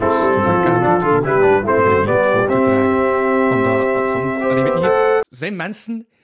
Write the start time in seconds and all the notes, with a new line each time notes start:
0.00 A3 C4 E4 A4
0.20 G3
0.43 F3 F4
0.61 E3
0.80 F3 D4
1.01 D3 F4 A4
1.23 G3 E4 G4 B4
1.41 D4
1.62 A3 C4 E4 C5
1.83 F#4
2.05 G3 B3 G4 D5
2.47 C4 E5
4.40 G4 C5
4.62 B3
4.82 A3 A4 F#5